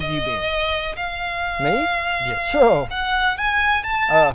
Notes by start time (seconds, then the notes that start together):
0.00 D#5
0.96 F5
2.90 F#5
3.37 G#5
3.83 A5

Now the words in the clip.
have you been? Me? Yes. Sure. Uh,